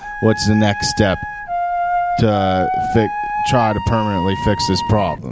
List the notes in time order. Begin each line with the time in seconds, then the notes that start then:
0.00 G#5
1.47 F5
2.26 F#5
2.94 G#5
3.68 A#5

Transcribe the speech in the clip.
what's the next step to fix try to permanently fix this problem.